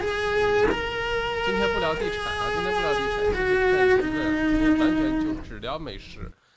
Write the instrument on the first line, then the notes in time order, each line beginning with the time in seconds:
cello
0.00 G#4
0.71 A#4
2.00 G#4
3.33 F#4
4.00 D#4